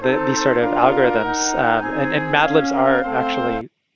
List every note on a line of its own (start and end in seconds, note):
0.00 0.58 C4
0.00 0.61 D#4
0.00 0.61 A4
0.00 0.59 C5
0.58 1.18 D4
0.58 1.22 F4
0.58 1.82 A#4
0.58 1.19 F5
1.21 1.81 D#4
1.21 2.40 D#4
1.21 1.80 F#5
1.80 2.41 C4
1.80 2.71 G#4
1.80 2.41 G#5
2.40 2.99 C#4
2.40 3.02 C#4
2.40 3.61 F5
2.71 3.02 A#4
2.99 3.61 A3
2.99 3.60 C4
2.99 3.61 C5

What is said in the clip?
the these sort of algorithms, um, and and Mad Libs are actually